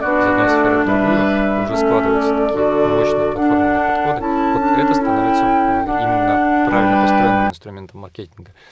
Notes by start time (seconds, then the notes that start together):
0.00 B3 D4 F#4 D5
0.44 A3
0.84 G3 B4 E5
1.68 A3 C#4 A4
2.13 D5
2.52 D3 F#4
3.35 D4 F#5
4.19 C#4 E4 A5
4.59 D4
5.00 E4 G5
5.84 D4 F#5
6.68 G3 B4 G5